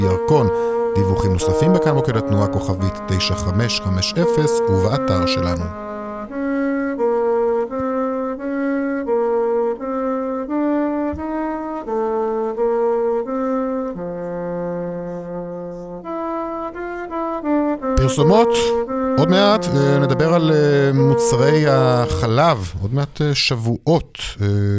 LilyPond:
\new Staff \with { instrumentName = "bassoon" } { \time 4/4 \tempo 4 = 86 ais2 dis4 cis4 | gis2 ais4 c'4 | gis4 cis'4 ais4 c'4 | cis'4 ais4 c'4 d'4 |
dis'4 a4 ais4 c'4 | f2. e'4 | f'8 e'8 d'8 c'8 ais4 c'4 | f2 ais4 dis4 | }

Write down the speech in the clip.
ירקון. דיווחים נוספים בכאן מוקד התנועה כוכבית 9550 ובאתר שלנו. פרסומות, עוד מעט אה, נדבר על אה, מוצרי החלב, עוד מעט אה, שבועות,